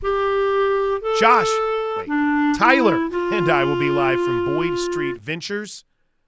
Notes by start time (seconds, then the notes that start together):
0.02 G4
1.01 A4
2.06 D4
2.59 E4
3.09 F4